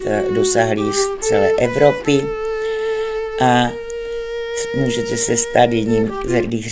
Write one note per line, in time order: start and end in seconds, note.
0.00 0.76 F#4
0.76 1.17 G4
1.21 1.62 A4
1.62 2.03 B4
2.03 3.66 A4
3.67 5.87 A#4
5.87 6.07 A4
6.08 6.27 G4
6.27 6.47 F4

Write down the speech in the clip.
dosáhli z celé Evropy a můžete se stát jedním z hrdých